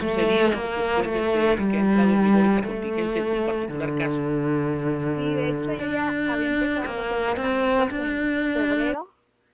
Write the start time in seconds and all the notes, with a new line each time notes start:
0.00 A3
0.54 A#3
1.04 A3
1.57 G3
2.63 A3
3.68 D3
5.78 D4
6.85 A#3
7.36 C4
7.90 D4